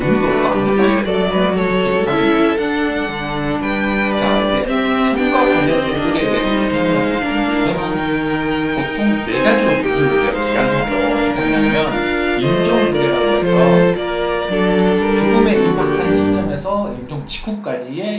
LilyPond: <<
  \new Staff \with { instrumentName = "violin" } { \time 4/4 \tempo 4 = 116 b'4. cis''8 d''4 cis''4 | e''4 fis''2 g''4 | d''4 e''4 g''4 dis''4~ | dis''4 f''2 g''4~ |
g''2 gis''4 g''4 | f''2 g''4 f''4 | dis''4 d''4 c''4 d''4~ | d''4 ais'4 a'8 g'4. | }
  \new Staff \with { instrumentName = "violin" } { \time 4/4 fis'4 g'4 a'8 b'8 a'4~ | a'2. b'4~ | b'4 g'2. | c''2 ais'2~ |
ais'2 c''4 g'4 | c''4 ais'2. | c''4 ais'4 a'4 ais'4 | a'4. g'8 fis'4 d'4 | }
  \new Staff \with { instrumentName = "viola" } { \time 4/4 d'4. e'8 fis'2 | e'4 d'2.~ | d'4 c'4 d'4 c'8 d'8 | dis'2 d'4 dis'4~ |
dis'1~ | dis'4 d'4 dis'4 f'4~ | f'1 | d'2 c'8 ais4. | }
  \new Staff \with { instrumentName = "cello" } { \time 4/4 b8 a8 g4 fis2 | cis'4 d'4 d4 g4~ | g4 c'4 b4 c'8 ais8 | gis8 g8 gis4 ais4 dis4~ |
dis4 dis'4 c'4 ais4 | gis4 ais4 dis4 d'4 | a4 ais4 f4 ais4 | fis4 g4 d4 g,4 | }
>>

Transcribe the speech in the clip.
의미도 없고 아무것도 아니다 이거는 이렇게 얘기를 하고 있는 거죠. 자 이제 상과 관련된 의례에 대해서 이제 설명을 드릴 건데 이거는 보통 네 가지로 분류를 해요 기간성으로 어떻게 하냐면 임종 의례라고 해서 죽음에 임박한 시점에서 임종 직후까지에